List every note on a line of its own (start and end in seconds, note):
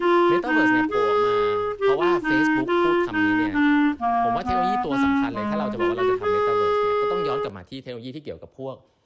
0.00 0.43 F4
0.45 0.88 D#4
0.88 1.76 G#4
1.78 1.97 G4
1.97 2.19 F4
2.21 2.64 D#4
2.64 3.08 F4
3.10 3.50 D#4
3.50 3.94 D4
3.99 4.42 A#3
4.42 4.86 B3
4.87 5.30 C#4
5.30 5.75 G#3
5.76 5.95 F4
5.95 6.16 F#4
6.20 7.50 G#4